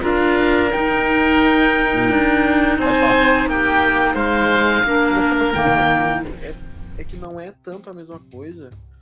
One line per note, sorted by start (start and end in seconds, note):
0.00 0.72 D4
0.00 0.69 F4
0.00 2.78 A#4
0.00 0.71 F5
0.71 4.85 D#4
0.71 2.09 D#4
0.71 2.78 G5
2.09 2.78 D4
2.78 3.46 C4
2.78 3.49 C5
2.78 3.49 G#5
3.46 4.14 A#3
3.46 4.14 G4
3.46 4.16 G5
4.14 4.83 G#3
4.14 4.83 C5
4.14 5.53 F5
4.83 5.52 A#3
4.83 5.53 D4
4.83 6.25 A#4
5.53 6.24 D#3
5.53 6.22 A#3
5.53 6.22 G5